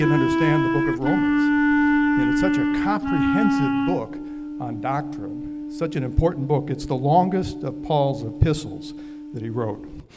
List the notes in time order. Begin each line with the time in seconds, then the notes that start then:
0.00 E4
1.02 D4
3.00 C#4
4.00 D4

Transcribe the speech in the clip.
and understand the book of Romans. And it's such a comprehensive book on doctrine, such an important book. It's the longest of Paul's epistles that he wrote.